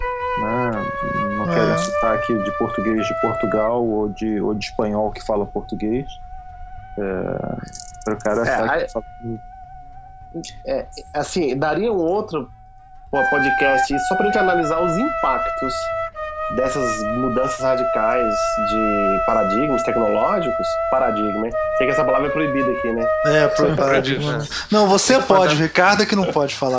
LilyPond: \new Staff \with { instrumentName = "flute" } { \time 4/4 \tempo 4 = 81 b'4 cis''4 d''2 | e''4 fis''2.~ | fis''1~ | fis''1~ |
fis''4.~ fis''16 g''4 fis''4 e''16~ | e''4.~ e''16 dis''2 e''16~ | e''1~ | e''4 dis''4 cis''4 dis''4 | }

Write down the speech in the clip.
né? não é. querem sotaque de português de Portugal ou de, ou de espanhol que fala português. É, para o cara é, é, assim, daria um outro podcast só para gente analisar os impactos dessas mudanças radicais de paradigmas tecnológicos. Paradigma, hein? Sei que essa palavra é proibida aqui, né? É, pro paradigma. Não, você pode, o Ricardo é que não pode falar.